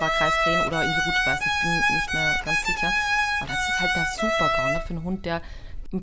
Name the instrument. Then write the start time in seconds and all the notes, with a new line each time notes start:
violin
0.00 E5
0.72 F#5
1.40 G#5
2.07 F#5
2.46 G#5
2.64 A5
2.76 G#5
3.48 F#5
4.17 E5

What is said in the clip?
war Kreisdrehen oder in die Route beißen. Ich bin nicht mehr ganz sicher. Aber das ist halt der Super-GAU, ne? Für einen Hund, der im